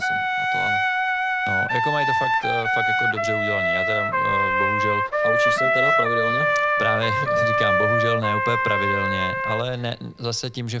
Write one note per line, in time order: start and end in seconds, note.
0.00 1.69 F#5
1.69 2.41 A5
2.41 2.64 G5
2.64 3.12 F#5
3.16 4.12 E5
4.12 5.09 C5
5.11 5.57 D5
5.57 6.04 E5
6.04 7.01 D5
7.01 7.25 C5
7.25 8.22 D5
8.22 9.67 C5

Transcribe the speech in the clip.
jsem na to, ale... No, jako mají to fakt, eh, fakt jako dobře udělaný. Já teda uh, bohužel... A učíš se teda pravidelně? Právě říkám, bohužel ne úplně pravidelně, ale ne, zase tím, že